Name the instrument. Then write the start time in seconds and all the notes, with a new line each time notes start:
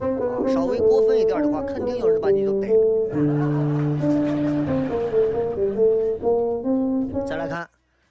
tuba
0.00 C4
0.19 B3
0.43 C4
0.66 B3
0.78 A3
1.34 D4
1.56 C#4
1.80 B3
1.99 A3
2.23 G3
2.66 A3
3.12 D3
3.99 D4
4.66 C4
4.89 A#3
5.10 A3
5.33 A#3
5.56 G3
5.75 A3
6.22 A#3
6.63 C4
7.13 C#4